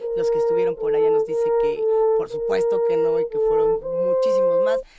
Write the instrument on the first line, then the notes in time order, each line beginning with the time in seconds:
horn
0.00 A#4
0.77 A4
1.27 A#4
1.75 A4
2.30 A#4
3.30 A4
3.81 C5